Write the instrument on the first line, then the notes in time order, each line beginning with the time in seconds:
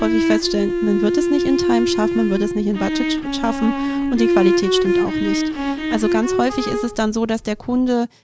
viola
0.00 E4
0.41 F4
2.75 D#4
3.23 C#4
4.16 F4
4.62 F#4
4.85 F4
5.06 D#4
5.55 C#4
5.77 D#4
6.01 F4
6.22 F#4
6.48 G#4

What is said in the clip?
häufig feststellen, man wird es nicht in Time schaffen, man wird es nicht in Budget schaffen und die Qualität stimmt auch nicht. Also ganz häufig ist es dann so, dass der Kunde